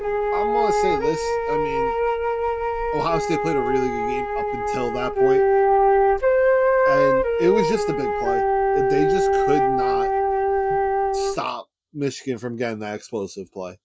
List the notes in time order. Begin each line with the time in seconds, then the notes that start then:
0.00 G#4
1.00 A#4
3.08 G#4
5.14 G4
6.21 C5
7.23 A#4
7.74 G#4
8.25 G4